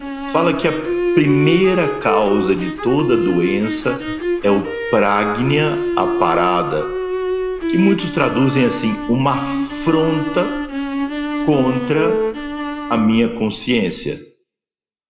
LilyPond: \new Staff \with { instrumentName = "viola" } { \time 4/4 \tempo 4 = 146 cis'4. dis'8 f'4 fis'4 | gis'4 a'8 fis'8. dis'8 gis'16 fis'16 f'8.~ | f'8. dis'8 cis'8 dis'8 f'8 cis'8 ais'8.~ | ais'16 gis'4 f'2~ f'8.~ |
f'8 fis'2 e'4 d'8~ | d'2~ d'8 cis'4 d'8~ | d'2 cis'4 d'4 | b4 a4 d'2 | }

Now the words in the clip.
fala que a primeira causa de toda doença é o pragnya aparada, que muitos traduzem assim, uma afronta contra a minha consciência.